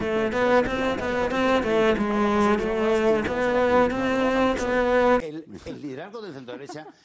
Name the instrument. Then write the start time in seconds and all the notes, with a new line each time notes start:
cello
0.00 A3
0.32 B3
0.66 C4
0.99 B3
1.30 C4
1.63 A3
1.97 G#3
2.58 A3
3.27 B3
3.90 C4
4.58 B3